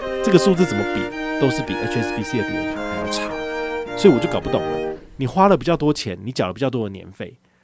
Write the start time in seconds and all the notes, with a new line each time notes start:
0.00 C4 G4 C5 D#5
0.55 D4 F4 A#4 F5
1.11 D#4 G5
1.65 D4 F4 G#5
2.20 D#4 G5
2.74 G#3 C5 F5
3.06 G5
3.16 G#5
3.28 A#3 A#4 G5
3.85 A#2 D4 F5
4.14 G#4
4.40 D#3 A#3 G4 D#5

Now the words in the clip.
这个数字怎么比都是比 HSBC 的旅人卡还要差，所以我就搞不懂了。你花了比较多钱，你缴了比较多的年费，